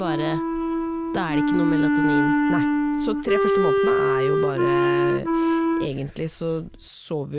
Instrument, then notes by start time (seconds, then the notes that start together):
clarinet
0.00 E4
1.28 D4
3.25 G4
4.54 F4
5.22 E4